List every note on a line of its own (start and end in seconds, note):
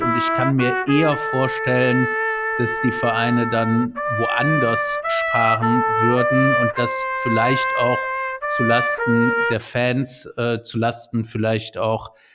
0.00 0.53 E4
0.58 0.86 F#4
0.87 1.10 G#4
1.10 3.90 A4
3.95 5.03 D5
5.03 5.59 E5
5.61 6.16 A4
6.16 6.72 D5
6.75 8.41 C5
8.41 8.97 D5
8.97 9.54 A#4